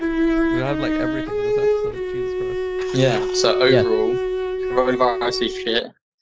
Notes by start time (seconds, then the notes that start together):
0.00 E4
0.63 D#4
1.26 G#4
1.93 F#4